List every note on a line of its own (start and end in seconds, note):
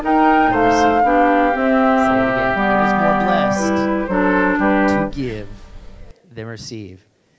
0.00 1.02 D#4
0.00 0.52 D#4
0.00 0.51 A#4
0.00 0.54 G5
0.51 1.03 A3
0.51 1.01 C5
0.51 1.56 F5
1.03 1.54 B3
1.03 1.53 D4
1.03 4.10 G4
1.53 2.54 C4
1.53 2.05 C4
1.53 2.57 E5
2.06 2.54 C3
2.54 4.07 G3
2.54 3.57 B3
2.54 3.55 D5
3.55 4.08 E4
3.55 4.06 B4
4.06 4.58 F#3
4.06 5.10 D4
4.06 4.58 A4
4.06 4.57 C5
4.58 5.09 G3
4.58 5.09 G4
4.58 5.11 B4